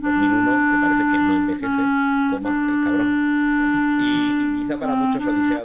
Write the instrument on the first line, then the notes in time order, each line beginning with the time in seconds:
clarinet
0.00 D4
1.59 C#4
2.41 D4
4.81 C4
5.18 D4